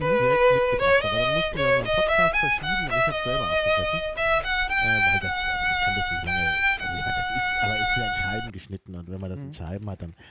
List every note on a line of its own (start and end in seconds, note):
0.00 0.78 B4
0.78 1.00 C#5
1.00 1.52 D#5
1.56 1.82 C#5
1.85 2.08 D#5
2.08 2.33 E5
2.33 2.59 G#5
2.62 2.88 F#5
2.90 3.10 E5
3.10 4.15 D#5
4.16 4.43 E5
4.44 4.69 F#5
4.69 5.21 G5
5.21 6.25 F#5
6.26 6.78 G5
6.78 8.48 F#5